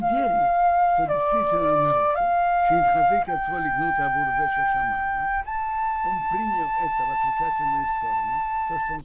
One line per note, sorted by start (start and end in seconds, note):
0.00 1.08 F5
1.08 2.15 D5
2.15 3.24 F5
3.26 5.44 G5
5.45 9.00 A5